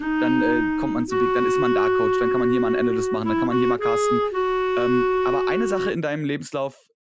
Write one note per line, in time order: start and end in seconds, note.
0.00 1.08 D#4
1.08 3.23 F#4
3.23 3.49 E4
3.49 3.76 F#4
3.78 4.31 G#4
4.31 5.93 F#4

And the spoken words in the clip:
dann äh, kommt man zu Big, dann ist man da Coach, dann kann man hier mal einen Analyst machen, dann kann man hier mal casten. Ähm, aber eine Sache in deinem Lebenslauf,